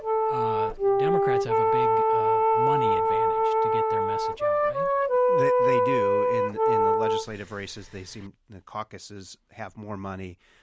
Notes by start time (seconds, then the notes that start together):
0.00 A4
0.76 G4
1.46 A4
4.38 D5
4.72 C#5
5.07 B4
6.53 A4